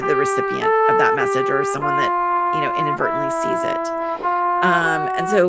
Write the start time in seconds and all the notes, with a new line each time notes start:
0.01 G4
0.61 A4
1.17 G4
1.81 F4
2.99 E4
4.22 F4
4.83 F#4